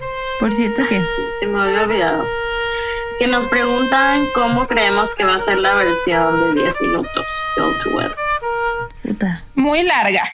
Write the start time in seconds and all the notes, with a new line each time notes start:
0.00 C5
0.47 A#4
1.64 A4
1.88 A#4
3.28 C5
4.68 A#4
5.17 G#4
5.37 A#4
5.62 B4
6.10 A#4
6.55 C5
6.74 D5
7.03 D#5
8.16 D5
8.41 A#4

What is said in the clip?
Por cierto que Se me había olvidado. Que nos preguntan cómo creemos que va a ser la versión de 10 minutos de All Too Well. puta. Muy larga.